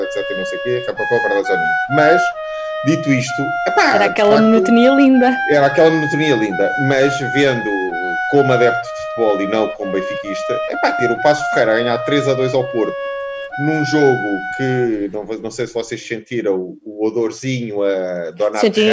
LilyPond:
\new Staff \with { instrumentName = "clarinet" } { \time 4/4 \tempo 4 = 129 cis''2 gis''4 fis''4 | f''4 dis''2 f''4~ | f''4 e''4 f''4 g''4 | gis''2 fis''4 f''8 fis''8 |
gis''4 fis''4 f''4 dis''4~ | dis''4 cis''4 dis''4 f''4 | fis''8 f''8 dis''2 cis''4~ | cis''4 fis''2. | }